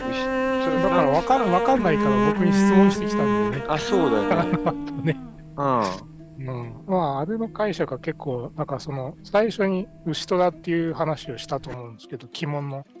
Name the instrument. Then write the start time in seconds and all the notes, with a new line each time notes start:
cello
0.00 C4
1.17 A#3
1.77 G#3
2.35 G3
2.94 G#3
3.55 A#3
4.71 D#3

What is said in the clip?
牛ちょだからなんわかんわかんないから僕に質問してきたんだよね。あ、そうだよね。ねうん。うん。まあ、あれの解釈は結構、なんかその、最初に牛虎っていう話をしたと思うんですけど、鬼門の。